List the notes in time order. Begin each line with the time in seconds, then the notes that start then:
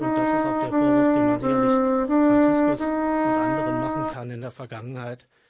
0.00 D#4
0.70 D4
1.41 C4
2.08 D4
2.78 D#4